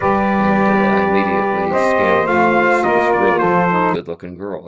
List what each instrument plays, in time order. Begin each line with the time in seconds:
0.00 double bass G3, saxophone G4 B4, trumpet D5
1.70 double bass C4, saxophone C5, trumpet D#5
1.98 double bass A#3
2.25 double bass A3, saxophone F4, trumpet F5
2.82 double bass A#3, saxophone A#4, trumpet D#5
3.12 trumpet D5
3.38 double bass F3, saxophone A4, trumpet C5
3.70 saxophone D#4